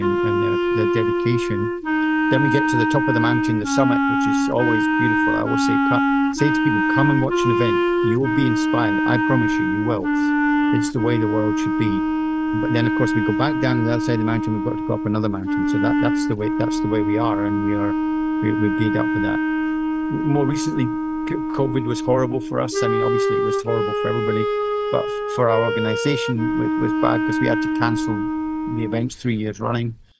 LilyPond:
\new Staff \with { instrumentName = "clarinet" } { \time 4/4 \tempo 4 = 66 f'2 dis'2 | cis'4 dis'4 cis'4 dis'4 | f'4 dis'2 d'4 | dis'1~ |
dis'4 d'4 dis'2~ | dis'1~ | dis'4 g'4 gis'2 | ais'4 dis'2. | }